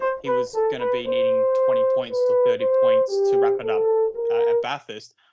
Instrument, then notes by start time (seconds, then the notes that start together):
horn
0.00 C5
0.25 B4
0.53 A4
0.78 B4
1.04 C5
2.09 B4
2.58 C5
3.08 G4
3.61 A4
4.14 A#4